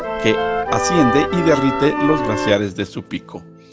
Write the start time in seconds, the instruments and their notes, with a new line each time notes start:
0.00 bassoon A3, clarinet A4, oboe C5, flute E5
0.35 flute F5
0.64 bassoon B3, clarinet G4, oboe D5, flute G5
1.28 bassoon C#4, oboe E5, flute A5
1.89 bassoon D4, clarinet F#4, oboe D5
2.21 oboe C5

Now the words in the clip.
que asciende y derrite los glaciares de su pico.